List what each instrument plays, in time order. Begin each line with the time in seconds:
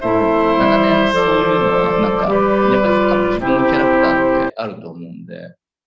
0.00 bassoon A3, clarinet E4, oboe C5, flute E5
0.56 bassoon G3
1.12 bassoon F3, clarinet A4, flute D5
2.26 bassoon G3, clarinet G4, oboe B4
2.83 clarinet F4
3.38 bassoon C3, clarinet E4, oboe G4, flute C5